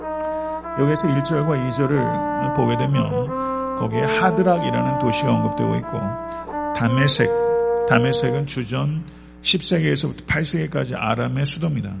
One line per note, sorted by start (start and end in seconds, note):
0.00 0.63 D#4
0.63 1.93 E4
1.95 2.91 D4
2.91 3.07 C4
3.09 3.25 B3
3.25 3.89 C4
3.89 4.53 A3
4.53 5.81 D4
5.81 6.47 E4
6.50 6.83 D4
6.83 7.15 C4
7.15 8.45 A#3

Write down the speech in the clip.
여기에서 1절과 2절을 보게 되면 거기에 하드락이라는 도시가 언급되고 있고 다메색, 다메색은 주전 10세기에서부터 8세기까지 아람의 수도입니다.